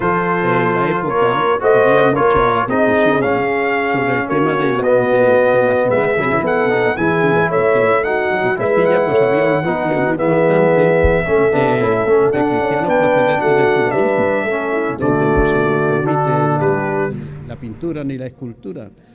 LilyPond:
<<
  \new Staff \with { instrumentName = "trumpet" } { \time 4/4 \tempo 4 = 112 c''2 cis''4 dis''4 | cis''4 dis''4 f''2 | cis''4 dis''2 e''4 | fis''4 gis''4 e''4 fis''4 |
e''8 fis''2~ fis''8 e''4~ | e''2. fis''4 | g''4 fis''4 e''2 | d''2 a'4 b'4 | }
  \new Staff \with { instrumentName = "horn" } { \time 4/4 a'2 ais'4 c''4 | ais'4 gis'2. | fis'2. b'8 gis'8 | a'4 gis'4 cis''4 fis'4 |
b'4 cis''4 b'8 fis'8 gis'4~ | gis'4 a'2. | b'4 fis'4 b'4 a'8 e'8 | fis'2. g'4 | }
  \new Staff \with { instrumentName = "trombone" } { \time 4/4 f'2. fis'4 | f'4 dis'4 cis'2~ | cis'4 b2~ b8 e'8~ | e'8 dis'8 e'2 dis'4 |
e'2 dis'4 b4~ | b4 cis'8 d'8 e'8 cis'8 d'4~ | d'2. cis'4 | a2 d'2 | }
  \new Staff \with { instrumentName = "tuba" } { \time 4/4 f2 ais4 a4 | ais4 c'4 cis'2 | ais4 b2 gis8 fis16 e16 | b4 e4 a4. fis8 |
gis4 a4 b4 e4~ | e4 a8 b8 cis'8 a8 d'8 cis'8 | b4 a4 g4 a4 | d2. g4 | }
>>